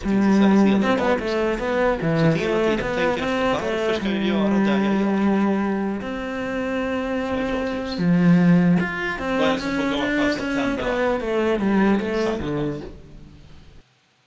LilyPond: \new Staff \with { instrumentName = "cello" } { \time 4/4 \tempo 4 = 150 g2 c'8 b8 a4 | b4 e4 a4 b4 | c'4 a4 g2~ | g2. c'4~ |
c'1 | f2 f'4 c'4 | cis'4 d'4 cis'4 b4 | a4 g4 a4 d4 | }